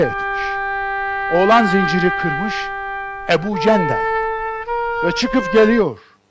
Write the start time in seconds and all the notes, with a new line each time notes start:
0.00 G4
3.52 A4
4.66 A#4
5.22 C5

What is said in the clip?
etmiş. Oğlan zinciri kırmış Ebu Cendel ve çıkıp geliyor.